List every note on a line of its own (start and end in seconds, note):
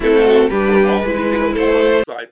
0.00 0.50 A3
0.00 0.51 C4
0.00 0.22 E4
0.00 0.49 A4
0.25 0.49 F#4
0.49 1.03 G3
0.49 1.03 D4
0.49 1.01 G4
0.49 1.52 B4
1.04 1.55 G#3
1.04 2.04 E4
1.04 1.54 B4
1.54 2.04 A3
1.54 2.04 A4
1.54 2.04 C5